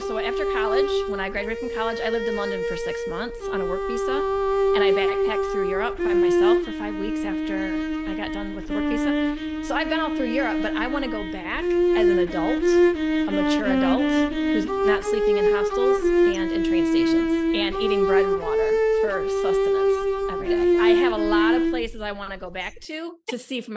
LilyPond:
\new Staff \with { instrumentName = "viola" } { \time 4/4 \tempo 4 = 88 g'2 ais'2~ | ais'4 g'2.~ | g'8. f'4 dis'2~ dis'16~ | dis'8. d'4 dis'2~ dis'16~ |
dis'4 f'4 dis'8 f'8 dis'8 d'8 | c'8 d'8 dis'8 g'8 gis'4 g'8 f'8 | e'2 g'4 a'4 | g'2 f'4 e'4 | }